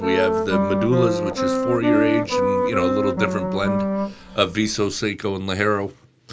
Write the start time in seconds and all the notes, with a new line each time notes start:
0.00 A3
0.49 G3
0.89 F3
1.35 C4
1.81 D4
2.28 B3
2.71 C4
3.16 F#3
3.64 G3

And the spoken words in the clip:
We have the Medullas, which is four year age, and you know a little different blend of Viso, Seco, and Ligero.